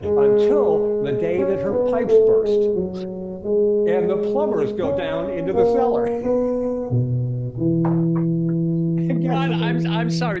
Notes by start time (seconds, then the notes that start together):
0.02 G#3
1.37 C#4
1.71 B3
2.07 A3
2.42 G#3
2.75 F#3
3.43 G#3
4.82 C#4
5.53 A#3
6.23 B3
6.90 B2
7.57 E3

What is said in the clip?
Until the day that her pipes burst. And the plumbers go down into the cellar. Ron, I'm I'm sorry.